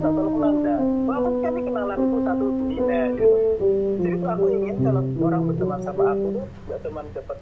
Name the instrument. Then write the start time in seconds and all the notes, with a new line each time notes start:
tuba
0.00 D#4
0.38 D4
0.77 C4
1.14 B3
1.95 C4
2.77 B3
3.18 A3
3.59 G3
3.98 F3
4.36 G3
4.77 C3
5.15 E3
5.58 F#3
5.96 G3